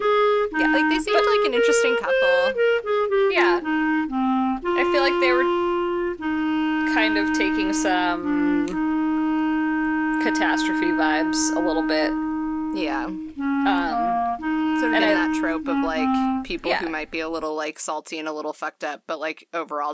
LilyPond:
\new Staff \with { instrumentName = "clarinet" } { \time 4/4 \tempo 4 = 117 gis'4 dis'4 gis'4 ais'4 | c''4 ais'8 gis'8 g'8 f'8 dis'4 | c'4 f'2. | dis'1 |
d'4 dis'2.~ | dis'1~ | dis'2 cis'4 ais4 | dis'2~ dis'8 cis'8 c'4 | }